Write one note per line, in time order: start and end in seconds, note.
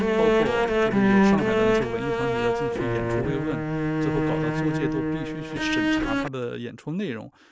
0.00 0.46 A3
0.46 0.68 A#3
0.68 0.91 A3
0.92 1.38 G3
1.39 1.82 A3
1.82 2.75 A#3
2.78 3.24 A#2
3.24 5.56 D#3
5.56 6.03 D#4
6.03 6.27 C#4